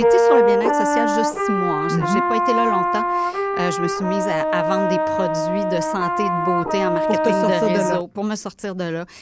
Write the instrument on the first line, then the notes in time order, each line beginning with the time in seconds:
trombone
0.00 A#3
0.67 D4
1.36 G4
2.00 F4
3.33 G4
4.01 D#4
5.98 F4
6.67 D#4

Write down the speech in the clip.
été sur le bien-être social juste six mois. Hein. J'ai mm-hmm. pas été là longtemps. Euh, je me suis mise à, vendre des produits de santé et de beauté en marketing de réseau pour me sortir de là.